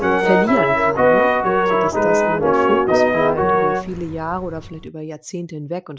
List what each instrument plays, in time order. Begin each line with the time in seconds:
0.00 tuba F#3, trombone C#4, horn A#4, trumpet F#5
0.24 trombone D#4
0.46 tuba C#4, trombone E4, horn G#4, trumpet E5
0.75 horn A#4
0.95 tuba B3, trombone F#4, horn B4, trumpet D#5
1.43 tuba F#3, horn A#4, trumpet C#5
1.69 trombone E4
1.92 tuba G#3, trombone D#4, horn G#4, trumpet B4
2.39 tuba A#3, trombone C#4, horn F#4, trumpet C#5
2.87 tuba B3, trombone D#4, trumpet D#5
3.13 trombone E4, horn G#4
3.36 tuba F#3, trombone F#4, horn A#4, trumpet C#5